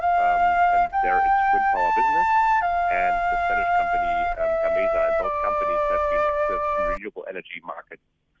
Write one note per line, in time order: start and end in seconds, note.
0.00 0.87 F5
0.91 1.75 G5
1.75 2.61 A5
2.61 4.35 F5
4.36 5.22 E5
5.22 6.96 D5